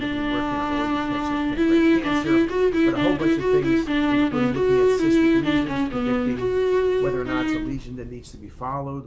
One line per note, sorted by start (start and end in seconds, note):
0.00 1.57 D4
1.57 2.02 E4
2.03 2.25 D4
2.25 2.48 E4
2.49 2.72 F#4
2.72 2.95 E4
2.95 3.18 D4
3.20 3.39 E4
3.39 3.62 F#4
3.63 3.86 E4
3.86 4.31 D4
4.31 4.54 B3
4.54 4.99 F#4
4.99 5.43 E4
5.43 5.65 D4
5.67 5.89 C#4
5.91 6.36 B3
6.37 7.25 F#4
7.25 7.70 D#4